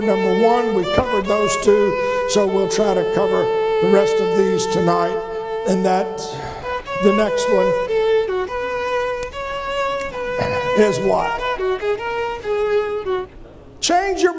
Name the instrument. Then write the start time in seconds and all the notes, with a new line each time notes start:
violin
0.01 A4
0.82 D5
1.03 B4
1.24 C#5
1.65 B4
2.46 A4
6.62 B4
6.86 C#5
7.25 B4
7.87 A4
8.28 F#4
8.47 B4
9.32 C#5
10.11 B4
11.18 A#4
11.38 B4
11.58 F#4
11.80 G#4
11.98 A#4
12.42 G#4
13.04 F#4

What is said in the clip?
number one. We covered those two, so we'll try to cover the rest of these tonight. And that, the next one is what? Change your